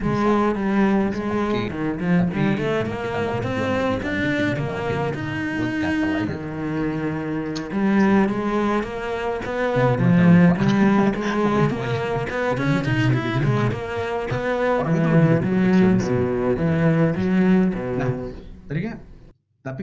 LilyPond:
\new Staff \with { instrumentName = "cello" } { \time 4/4 \tempo 4 = 105 gis4 g4 gis4 dis8 f8 | g8 a8 ais4 c'4 d'4 | ais4 dis'2 dis4~ | dis4. g4 gis4 ais8~ |
ais8 b4 f4 g4 gis8~ | gis8 ais4 b8 cis'8 dis'8 e'8 gis8 | ais4 b4 e4 fis4 | b,4 e4 fis4 b,4 | }